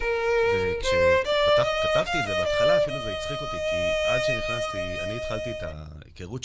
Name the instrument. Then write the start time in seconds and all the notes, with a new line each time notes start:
violin
0.00 A#4
0.83 C5
1.25 D5
1.63 D#5
2.06 F5
2.25 D#5
2.45 D5
2.88 D#5